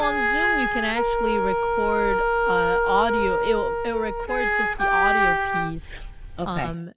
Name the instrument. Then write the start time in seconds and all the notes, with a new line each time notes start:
oboe
0.00 G#4
0.94 A#4
4.28 G#4
4.78 G4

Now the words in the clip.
on Zoom, you can actually record, uh, audio. It'll it'll record just the audio piece, Okay. um,